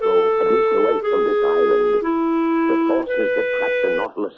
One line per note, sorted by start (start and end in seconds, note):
0.00 1.02 A4
1.02 2.02 G#4
2.02 3.04 E4
3.06 4.06 B4